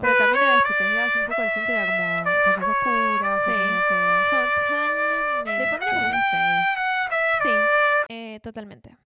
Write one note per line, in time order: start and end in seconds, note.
0.02 0.33 B4
0.33 0.64 C#5
0.64 1.28 D5
1.30 2.24 E5
2.24 2.57 D5
2.60 3.23 C#5
3.23 5.46 D5
5.46 5.78 E5
5.80 6.13 F#5
6.13 6.76 G5
6.76 7.08 F#5
7.10 7.40 E5
7.40 8.04 D5